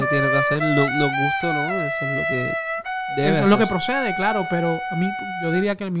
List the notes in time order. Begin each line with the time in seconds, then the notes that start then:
0.00 D5
0.59 E5
0.87 F#5
1.13 G5
1.42 F#5
1.69 E5
2.84 F#5